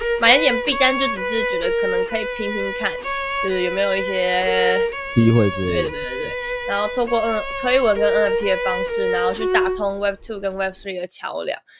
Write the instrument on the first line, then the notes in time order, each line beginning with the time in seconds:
viola
0.00 A#4
0.22 B4
0.71 C#5
1.16 B4
1.62 A#4
2.08 B4
3.04 C#5
3.49 B4
4.45 A#4
4.92 C#5
5.87 B4
7.06 C#5
7.95 A#4
8.42 B4
8.89 A#4
9.37 F#4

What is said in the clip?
买一点币，但就只是觉得可能可以拼拼看，就是有没有一些。机会之类，对对对对对，然后透过 N 推文跟 NFT 的方式，然后去打通 Web Two 跟 Web Three 的桥梁，